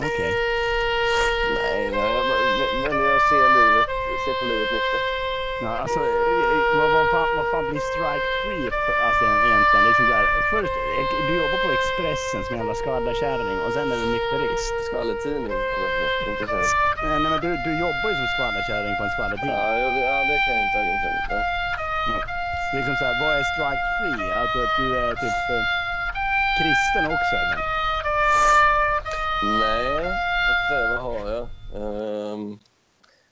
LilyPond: \new Staff \with { instrumentName = "oboe" } { \time 4/4 \tempo 4 = 62 ais'2 c''4 d''4 | c''2 ais'2 | c''4 d''2 c''4~ | c''4 ais'2. |
c''4 d''8 dis''8 f''2 | g''2 f''8 dis''8 f''4~ | f''4 dis''4 f''4 g''4 | f''8 dis''8 d''4 dis''4 f''4 | }